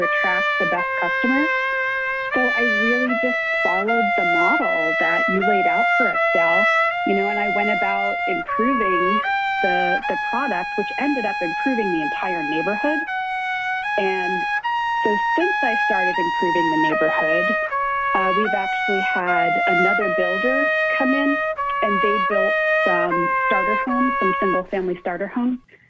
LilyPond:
\new Staff \with { instrumentName = "trumpet" } { \time 4/4 \tempo 4 = 78 d''4 c''2 d''4 | e''4 f''4 e''4 f''4 | e''4 f''2 cis''4 | g''4 gis''2.~ |
gis''4 fis''4 gis''4 ais''4 | gis''4 ais''4 dis''4 cis''4 | fis''4 f''4 dis''2 | cis''4 dis''4 c''4 cis''4 | }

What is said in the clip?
attract the best customers. So I really just followed the model that you laid out for us, Del. You know, and I went about improving the the product, which ended up improving the entire neighborhood. And so since I started improving the neighborhood, uh, we've actually had another builder come in and they built some starter homes, some single family starter homes.